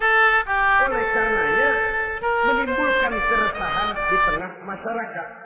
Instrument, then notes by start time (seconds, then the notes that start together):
oboe
0.00 A4
0.46 G4
0.90 A4
2.21 A#4
2.66 C5
3.10 D5
3.53 D#5
3.94 D5